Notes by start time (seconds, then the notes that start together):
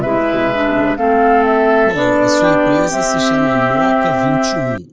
0.00 G#3 E4 B4 E5
0.53 D4
0.97 A3 C4 A4 F5
1.45 E5
1.94 B3 D4 D5
2.41 G4
2.88 C4 E5